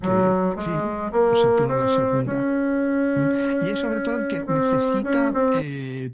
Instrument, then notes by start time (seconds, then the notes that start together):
bassoon
0.02 F#3
0.55 G#3
1.12 A#3
1.68 C4
2.26 C#4
4.46 C4
5.03 C#4
5.33 C4